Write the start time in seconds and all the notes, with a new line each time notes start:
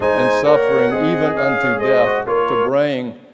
0.00 G#3 D#4 C5 G#5
0.44 A#3 A#4 C#5 F#5
0.90 C4 G#4 D#5
1.34 C#4 F5
1.60 C#5
1.78 G#3 C5 D#5
2.05 F#4
2.26 A#3 F4 A#4 C#5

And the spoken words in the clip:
and suffering, even unto death, to bring